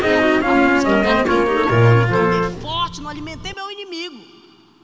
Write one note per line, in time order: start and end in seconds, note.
0.00 0.44 C4
0.00 0.41 D#4
0.00 0.19 G#4
0.00 0.41 D#5
0.19 0.40 F#4
0.41 1.04 C#4
0.41 0.84 C#4
0.41 0.85 F4
0.41 0.83 F5
0.84 1.02 G3
0.84 1.05 A#4
0.84 1.25 D#5
1.02 1.23 A3
1.02 1.25 C4
1.02 1.25 C5
1.25 1.70 A#3
1.25 1.46 C#4
1.25 1.46 F4
1.25 2.09 C#5
1.46 1.67 D#4
1.46 1.55 G4
1.55 1.65 A4
1.67 2.09 A#2
1.67 2.54 F4
1.67 2.09 A#4
2.09 2.51 F3
2.09 2.52 A4
2.09 2.53 C5